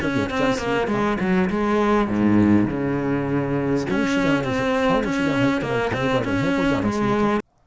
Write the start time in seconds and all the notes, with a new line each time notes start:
0.00 C#4
0.29 C4
0.57 A#3
0.87 G#3
1.20 F#3
1.49 G#3
2.08 G#2
2.67 C#3
3.90 C#4
4.44 C4
5.03 C#4
5.61 A#3
5.93 C4
6.24 C#4
6.82 G#3